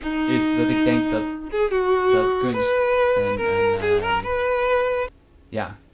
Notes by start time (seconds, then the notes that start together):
0.02 D#4
1.51 G#4
1.71 F#4
2.53 B4
3.36 A#4
3.81 G#4
4.01 A#4
4.23 B4